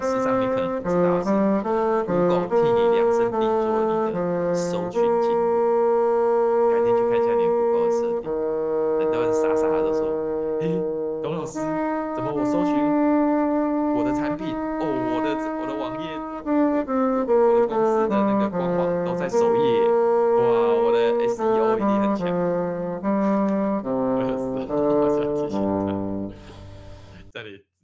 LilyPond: \new Staff \with { instrumentName = "bassoon" } { \time 4/4 \tempo 4 = 73 c'4 f8 g8 a8 f8 ais4 | a4 f4 ais2~ | ais2 dis2~ | dis2 dis'4 d'4~ |
d'4. dis'2~ dis'8 | d'8 c'8 ais8 a8 g8 f4 ais8~ | ais2 a8 g8 f4 | g4 c4 d4 g,4 | }